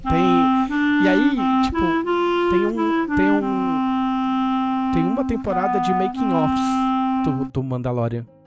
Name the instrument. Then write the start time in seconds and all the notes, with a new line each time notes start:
clarinet
0.03 C4
0.68 D4
1.35 C4
1.71 E4
2.03 F4
2.73 E4
3.07 D4
3.40 C4
5.46 B3
6.13 C4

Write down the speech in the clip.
Tem. E aí, tipo, tem um. Tem um. Tem uma temporada de making offs do, do Mandalorian.